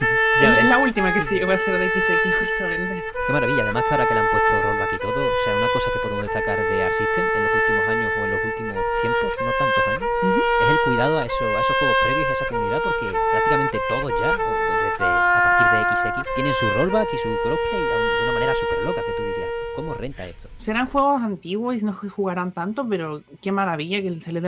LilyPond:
\new Staff \with { instrumentName = "oboe" } { \time 4/4 \tempo 4 = 96 a'4. gis'8 a'2~ | a'4 b'4 a'2 | b'2 a'2~ | a'2 ais'4 c''4 |
ais'2 c''2 | ais'4 a'4 c''8 ais'8 a'4 | f'2 c''4 ais'4~ | ais'1 | }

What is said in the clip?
Ya es, la última que Sí, va a ser de XX justamente. Qué maravilla, además que ahora que le han puesto rollback y todo, o sea, una cosa que podemos destacar de Art System en los últimos años o en los últimos tiempos, no tantos años, es el cuidado a, eso, a esos juegos previos y a esa comunidad porque prácticamente todos ya, o desde a partir de XX, tienen su rollback y su crossplay de una manera súper loca que tú dirías, ¿cómo renta esto? Serán juegos antiguos y no se jugarán tanto, pero qué maravilla que se les dé